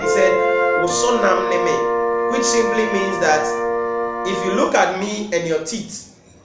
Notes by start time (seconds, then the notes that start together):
0.00 A3 F4 C5 F5
0.83 A#3 A#4 D5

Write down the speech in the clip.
He said, which simply means that if you look at me and your teeth,